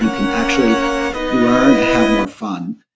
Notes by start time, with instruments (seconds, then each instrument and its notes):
0.00 cello A#3, viola C#4, violin C#5 F#5
1.13 cello B3, viola D#4, violin B4 D#5
1.69 viola E4